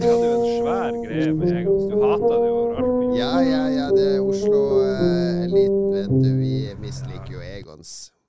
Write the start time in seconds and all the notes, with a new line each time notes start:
0.00 A#3
1.10 D#3
1.40 F3
1.64 G3
1.90 G#3
2.21 A#3
2.76 B3
3.31 C4
3.88 G3
4.40 G#3
4.68 G3
4.99 F3
5.50 G3
6.09 C3